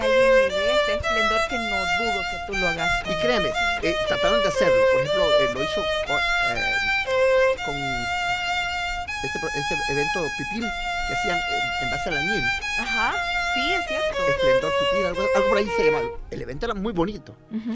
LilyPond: \new Staff \with { instrumentName = "violin" } { \time 4/4 \tempo 4 = 119 c''4 d''4 e''4 f''4~ | f''4 g''8 f''8 dis''4 f''8 dis''8 | d''4 c''4 d''4 dis''4 | f''4 g''4 c''4 f''4~ |
f''2 gis''2~ | gis''4 f''2. | g''4 gis''8 g''8 f''4. dis''8 | cis''8 c''8 cis''4 c''4 ais'4 | }